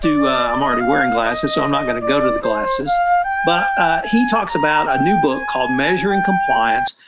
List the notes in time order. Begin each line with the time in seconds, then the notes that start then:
0.02 D5
0.60 D#5
0.79 F5
1.21 D#5
2.00 D5
2.42 C5
2.85 F5
3.23 G5
4.02 G#5
4.48 A#5
4.86 G5
5.28 G#5
6.08 G5